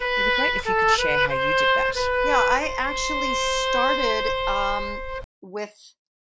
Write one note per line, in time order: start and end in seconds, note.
0.00 0.62 B4
0.65 0.98 A4
0.98 1.29 B4
1.29 1.94 C5
1.95 2.60 B4
2.60 5.21 C5